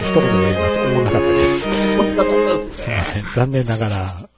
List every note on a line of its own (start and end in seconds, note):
0.00 0.55 F#3
0.00 0.53 A#4
0.00 0.52 C#5
0.00 1.06 D#5
0.52 1.09 G#3
0.52 0.80 G#4
0.52 1.06 C5
0.83 1.08 F#4
1.06 1.62 C#3
1.06 1.61 F4
1.06 1.60 G#4
1.06 1.60 C#5
1.60 2.13 G3
1.60 2.70 D#4
1.60 2.12 A#4
1.60 2.14 D#5
2.12 2.66 G#3
2.12 2.65 G#4
2.12 2.68 C5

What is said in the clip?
一言で言います。おもんなかったです。おもんなかったっす、ね。すいません。残念ながら、